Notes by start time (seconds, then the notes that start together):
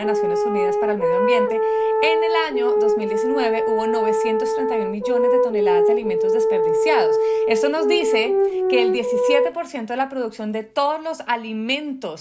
0.01 G#4
0.99 B4
1.47 A4
2.50 G#4
2.99 A4
5.00 B4
5.50 G#4
6.02 A4
7.76 G#4
8.00 A4
8.24 G4
8.49 F#4
9.00 B4